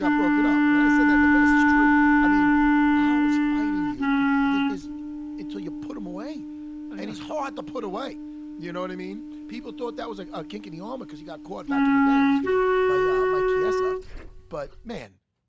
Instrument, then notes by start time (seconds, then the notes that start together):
clarinet
0.00 D4
3.98 C#4
4.74 D4
11.66 C#4
12.43 F#4